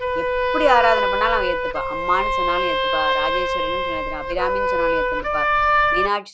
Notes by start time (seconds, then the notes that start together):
0.00 B4
1.74 C5
4.38 B4
5.23 D5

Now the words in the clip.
எப்படி ஆராதனை பண்ணாலும் அவன் ஏற்றுப்பா அம்மான்னு சொன்னாலும் ஏற்றுப்பா ராஜேஸ்வரின்னு சொன்னாலும் ஏற்றுப்பா அபிராமின்னு சொன்னாலும் ஏத்துப்பா மீனாட்சி